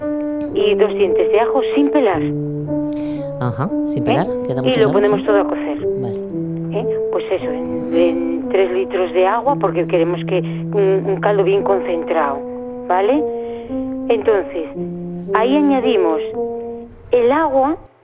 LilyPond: \new Staff \with { instrumentName = "tuba" } { \time 4/4 \tempo 4 = 114 d'4 g4 a2 | d4 d'4 cis'4 d'4 | b4 c'4 d'4 g4 | e4 a4 b4 c'4 |
b2 e2~ | e2 b2~ | b4 ais4 c'4 cis'4 | f4 g4 a4 ais4 | }